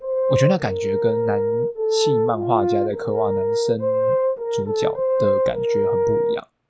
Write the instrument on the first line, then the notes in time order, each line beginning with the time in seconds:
horn
0.00 C5
0.60 A#4
1.75 A4
2.33 F4
2.92 A#4
3.78 C5
4.37 A#4
4.65 A4
4.94 C5
5.53 A#4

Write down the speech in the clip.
我觉得那感觉跟男性漫画家在刻画男生主角的感觉很不一样。